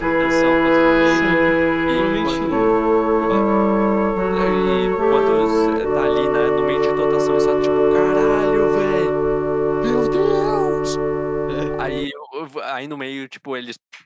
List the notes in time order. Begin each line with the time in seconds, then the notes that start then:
0.00 E3 E4 G#4 B4
2.48 A3 A4 C#5
3.30 G3
4.15 F#3 F#4
4.97 A3 G4
5.36 E4
5.81 D3 F#4 D5